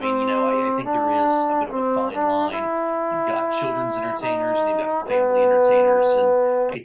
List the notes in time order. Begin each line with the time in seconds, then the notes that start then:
0.00 C4
0.84 D4
1.69 C4
2.12 D4
2.52 E4
4.21 D#4
5.06 B3